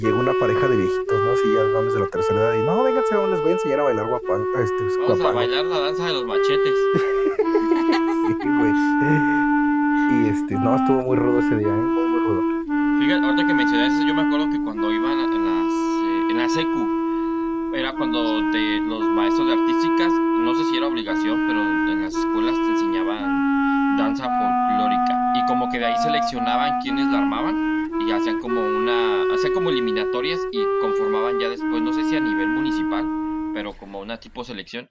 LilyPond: \new Staff \with { instrumentName = "clarinet" } { \time 4/4 \tempo 4 = 57 fis'4 g'4 a'2 | fis'2 g'4 e'4 | d'2 c'8 d'8 e'4 | d'2 e'2~ |
e'4 dis'4 e'2 | dis'4 e'4 cis'4 b4~ | b8 ais8 b8 cis'8 dis'8 e'8 fis'4~ | fis'4 g'4 dis'2 | }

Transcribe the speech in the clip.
llegó una pareja de viejitos, ¿no? Así ya dones de la tercera edad, y no, vénganse, vamos, les voy a enseñar a bailar guapán, este, Vamos a guapango". bailar la danza de los machetes. Sí, güey. Y este, no, estuvo muy rudo ese día, ¿eh? Muy, muy rudo. Fíjate, ahorita que mencioné eso, yo me acuerdo que cuando iba en la, en las, eh, en la secu, era cuando de los maestros de artísticas, no sé si era obligación, pero en las escuelas te enseñaban danza folclórica. Y como que de ahí seleccionaban quienes la armaban y hacían como una, hacían como eliminatorias y conformaban ya después, no sé si a nivel municipal, pero como una tipo selección.